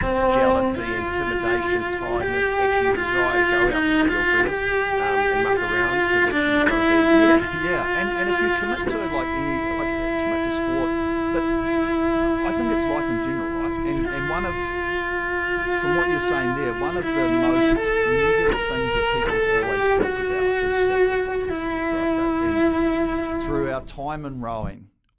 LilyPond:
\new Staff \with { instrumentName = "cello" } { \time 4/4 \tempo 4 = 81 c'4 f'2 g'4 | f'4 dis'8 f'8 g'4. f'8~ | f'8 d'8 e'4 f'2 | e'1~ |
e'2. f'4~ | f'2. e'4 | a'4 ais'4 a'8 g'8 fis'4~ | fis'4 e'2. | }